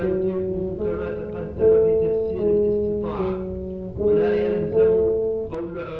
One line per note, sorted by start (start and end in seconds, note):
0.00 0.77 F#3
0.77 1.56 G#3
1.59 2.37 A3
2.37 3.16 G#3
3.16 3.95 F#3
3.98 4.71 G#3
4.71 5.50 A3